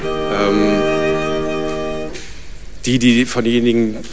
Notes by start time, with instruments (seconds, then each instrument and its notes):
0.00 cello D#3, viola A#3, violin G4 D#5